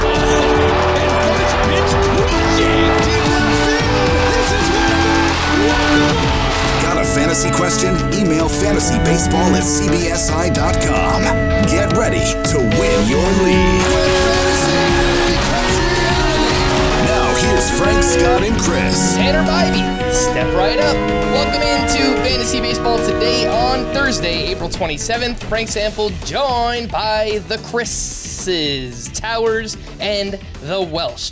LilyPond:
<<
  \new Staff \with { instrumentName = "violin" } { \time 4/4 \tempo 4 = 78 d''2. e''4 | fis''4 g''2 fis''4 | e''2. fis''4~ | fis''4 e''2.~ |
e''4 a''4 gis''2 | ais''2 gis''2 | fis''2. f''4~ | f''4 dis''2. | }
  \new Staff \with { instrumentName = "violin" } { \time 4/4 a'4 b'2 a'4~ | a'4 b'4 a'2~ | a'1~ | a'1~ |
a'8 b'8 cis''2.~ | cis''4 dis''2 cis''8 b'8 | ais'2 b'2 | ais'8 gis'8 fis'2. | }
  \new Staff \with { instrumentName = "viola" } { \time 4/4 fis'2 g'4 e'4 | d'2 e'4 d'4 | cis'2. d'4~ | d'4 cis'2.~ |
cis'4 fis'2 f'4 | fis'2. f'4 | cis'2 dis'2 | d'4 ais2. | }
  \new Staff \with { instrumentName = "cello" } { \time 4/4 d'4 b2 cis'4 | d'4 b4 cis'4 d'4 | a2. d8 e8 | fis8 d8 a2.~ |
a8 gis8 fis4 cis'2 | fis'8 f'8 dis'8 cis'8 b4 cis'4 | fis2 b8 ais8 gis4 | ais4 dis2. | }
>>